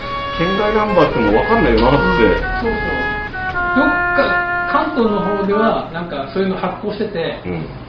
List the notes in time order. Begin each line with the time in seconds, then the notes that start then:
0.00 C#5
0.87 C5
1.11 A#4
1.31 G#4
1.76 A#4
2.41 F#4
2.64 G#4
3.32 F#4
3.53 F4
5.02 D#4
5.50 D4